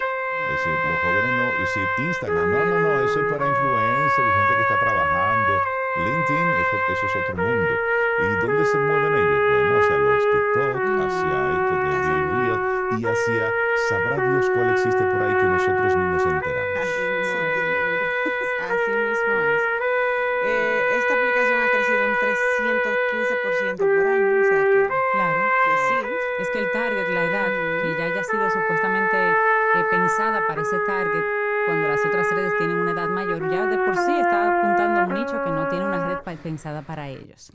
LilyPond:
\new Staff \with { instrumentName = "trumpet" } { \time 4/4 \tempo 4 = 53 c''2 gis'4 cis''4~ | cis''4 c''4. ais'4 gis'8~ | gis'4. fis'2 ais'8~ | ais'8 fis'2 b'4.~ |
b'8 ais'4 b'2~ b'8~ | b'4 g'4 c''4 b'4~ | b'4 a'2 gis'4~ | gis'4. fis'8 f'4 cis'4 | }